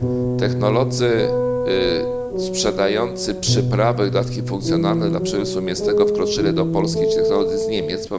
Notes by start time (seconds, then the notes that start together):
0.00 B2
1.16 B3
2.31 F#3
3.46 B2
4.64 E3
5.18 F#3
5.79 G#3
6.37 E3
6.93 A3